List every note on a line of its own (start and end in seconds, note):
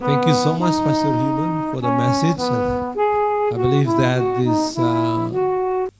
0.00 0.58 B3
0.58 1.76 D#4
1.79 2.36 C#4
2.36 2.95 B3
2.95 3.53 G#4
3.53 3.82 F#4
3.82 4.12 E4
4.13 4.42 F#4
4.42 4.72 D#4
4.72 5.29 E4
5.29 5.88 F#4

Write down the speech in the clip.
thank you so much, Pastor Human, for the message. I believe that this uh,